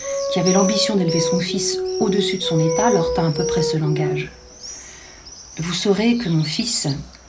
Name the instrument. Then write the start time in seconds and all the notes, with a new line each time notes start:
horn
0.00 C#5
0.97 B4
1.46 F#4
2.40 B4
3.34 A#4
3.80 F#4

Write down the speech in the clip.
qui avait l'ambition d'élever son fils au-dessus de son état, leur tint à peu près ce langage. Vous saurez que mon fils,